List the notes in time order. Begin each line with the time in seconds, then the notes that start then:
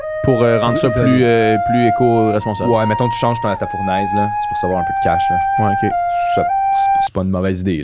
0.00 D#5
1.19 F5
2.39 A#5
3.56 G#5
4.73 G5
5.90 F5
6.48 G5